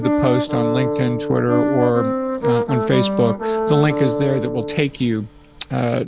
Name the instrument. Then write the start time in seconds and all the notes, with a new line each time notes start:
bassoon
0.00 D4
0.47 D3
1.47 D4
1.92 C4
2.41 A#3
2.67 A3
2.90 G3
3.38 A3
3.85 D3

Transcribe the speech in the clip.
the post on LinkedIn, Twitter, or uh, on Facebook, the link is there that will take you uh,